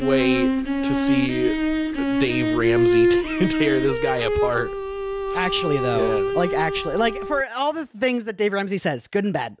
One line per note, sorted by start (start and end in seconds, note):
0.00 0.65 C4
0.65 1.28 C#4
1.28 1.93 D#4
1.94 2.27 C#4
2.28 2.59 D#4
2.59 3.23 F4
3.23 3.87 D#4
3.87 4.19 A#4
4.19 4.51 G#4
4.52 7.41 G4